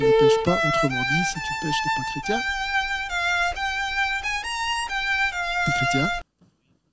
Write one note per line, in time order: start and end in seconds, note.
0.00 0.44 A4
0.46 0.89 E5
0.89 1.34 G5
1.34 2.22 A5
2.22 3.09 G5
3.09 3.53 F5
3.55 4.22 G5
4.23 4.43 G#5
4.43 4.88 A#5
4.88 5.32 G5
5.32 6.20 F5